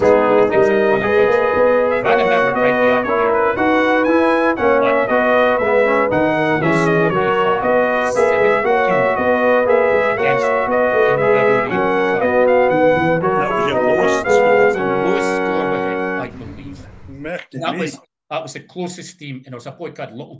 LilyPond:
<<
  \new Staff \with { instrumentName = "trumpet" } { \time 4/4 \tempo 4 = 118 gis'4 dis''2~ dis''8. e''16 | fis''4 dis''4 cis''8 b'8 fis''4 | gis''4 fis''8 e''8 dis''4 e''4 | fis''4 e''8 dis''8 cis''4 dis''4 |
e''4 fis''8 e''8 dis''4 e''4 | fis''8 e''8 dis''4 e''4 fis''4 | dis''8 f''8 fis''4 cis''4 dis''4 | f''4 fis''2. | }
  \new Staff \with { instrumentName = "horn" } { \time 4/4 dis'4 ais'4 b'2 | cis''4 b'4 ais'4 b'4~ | b'4 cis''4 b'2~ | b'8 ais'8 gis'4 ais'4 b'4~ |
b'4 cis''4 b'2 | cis''4 b'2 ais'4 | fis'4 b'4 ais'8 gis'8 fis'4 | gis'4 ais'2. | }
  \new Staff \with { instrumentName = "trombone" } { \time 4/4 b4 dis'4 gis'2 | fis'2 e'4 fis'4 | e'4 cis'4 fis'4 b8 cis'8 | dis'4 cis'4 fis'2 |
gis'4 fis'2 gis'4 | fis'2 gis'4 cis'4 | b2 fis'8 e'8 dis'8 cis'8 | b4 cis'2. | }
  \new Staff \with { instrumentName = "tuba" } { \time 4/4 gis4 g4 gis8 ais8 b4 | ais4 b4 cis'4 dis'4 | e'4 ais4 b4 gis4 | dis4 e4 fis4 b4 |
ais8 gis8 ais4 b4 ais8 gis8 | ais4 b8 a8 gis4 fis4 | b4 dis8 e8 fis4 b8 ais8 | gis4 fis2. | }
>>